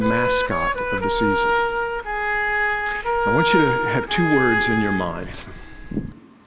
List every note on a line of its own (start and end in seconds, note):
0.00 0.49 B4
0.49 0.75 C#5
0.75 1.00 B4
1.00 2.02 A#4
2.04 3.04 G#4
3.04 4.07 A#4
4.07 5.10 G#4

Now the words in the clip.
mascot of the season. I want you to have two words in your mind